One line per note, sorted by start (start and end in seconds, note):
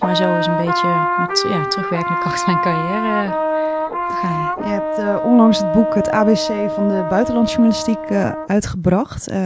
0.02 0.67 D#4
0.67 1.29 F4
1.29 1.94 G4
1.95 3.25 F4
3.25 3.91 D#4
3.92 4.57 F4
4.59 8.48 D#4